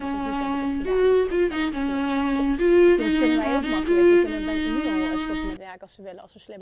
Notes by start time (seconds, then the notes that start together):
0.00 C#4
0.85 F#4
1.31 F4
1.50 D#4
1.72 C#4
2.59 F4
2.98 D#4
3.42 C#4
3.63 D#4
3.86 F4
4.25 D#4